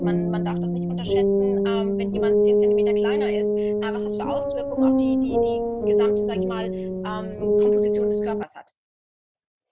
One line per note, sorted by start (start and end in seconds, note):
0.00 1.05 F3
1.07 2.12 G3
2.14 4.23 G#3
4.23 4.76 C#4
4.76 5.29 C4
5.31 5.80 A#3
5.80 6.33 G#3
6.33 7.38 F#3
7.40 8.43 G#3